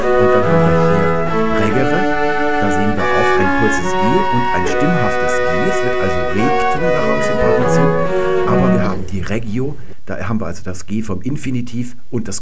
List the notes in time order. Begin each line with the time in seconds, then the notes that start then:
0.00 B3 F#4 D#5
0.42 E3 G#4 E5
1.28 A3 E4 A4
1.70 D4 F#5
2.97 B3 F#4 D5 G#5
3.38 C#4 F4 C#5
3.81 F#3 F#4 A#5
4.66 B3 B4 D#5
6.36 A#3 C#5 F#5
6.77 B3 B4 D#5
6.98 A3
7.20 G#3 B3
7.40 F#3 A4
7.60 E3 G#4 C#5
8.05 F#3 A#3 F#4
8.48 B2 F#3 D#5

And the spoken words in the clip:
Und dann haben wir hier regere, da sehen wir auch ein kurzes E und ein stimmhaftes G. Es wird also Rectum daraus im Partizip. Aber wir haben die Regio, da haben wir also das G vom Infinitiv und das